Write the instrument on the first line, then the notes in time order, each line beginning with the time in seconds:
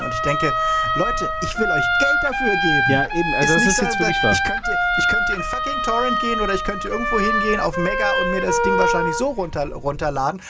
oboe
0.00 D#5
1.54 F5
2.31 G5
3.09 G#5
3.84 G5
4.62 F5
5.36 D#5
6.90 D5
7.72 C5
8.46 A#4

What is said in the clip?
Und ich denke, Leute, ich will euch Geld dafür geben. Ja, eben, also das nicht ist jetzt wirklich wahr. Ich könnte, ich könnte in fucking Torrent gehen oder ich könnte irgendwo hingehen auf Mega und mir das Ding wahrscheinlich so runter, runterladen.